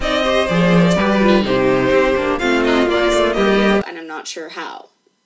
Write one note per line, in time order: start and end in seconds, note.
0.00 0.47 C4
0.00 0.24 D#4
0.00 0.22 D5
0.00 0.47 D#5
0.22 0.48 G4
0.22 0.94 C5
0.47 0.96 F3
0.47 0.97 G#4
0.47 1.43 D5
0.96 1.44 G3
0.96 1.21 G4
0.96 1.44 B4
1.21 1.42 F4
1.42 1.90 C3
1.42 2.14 D#4
1.42 2.39 G4
1.42 2.39 C5
1.90 2.14 C4
2.16 2.40 A#3
2.16 2.40 D4
2.39 2.88 A3
2.39 2.87 C4
2.39 3.34 F4
2.39 2.62 F5
2.64 2.88 D#5
2.87 3.82 A#3
2.87 3.12 A#3
2.87 3.33 D5
3.13 3.36 A3
3.33 3.82 G3
3.33 3.82 G4
3.33 3.81 D#5